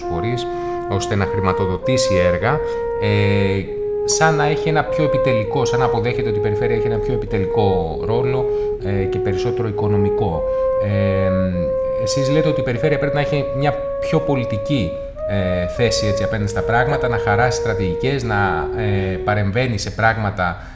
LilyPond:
\new Staff \with { instrumentName = "horn" } { \time 4/4 \tempo 4 = 99 f'2 ais'4 c''4 | ais'2 gis'2 | c''4 ais'4 gis'2 | ais'4 gis'4. fis'4. |
gis'4 c''4 cis''4 c''4~ | c''4 cis''2.~ | cis''4 dis''4 cis''4 ais'4~ | ais'2 fis'2 | }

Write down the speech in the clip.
φορείς, ώστε να χρηματοδοτήσει έργα. Ε, σαν να έχει ένα πιο επιτελικό, σαν να αποδέχεται ότι η περιφέρεια έχει ένα πιο επιτελικό ρόλο ε, και περισσότερο οικονομικό. Ε, εσείς λέτε ότι η περιφέρεια πρέπει να έχει μια πιο πολιτική ε, θέση έτσι απέναντι στα πράγματα, να χαράσει στρατηγικές, να ε, παρεμβαίνει σε πράγματα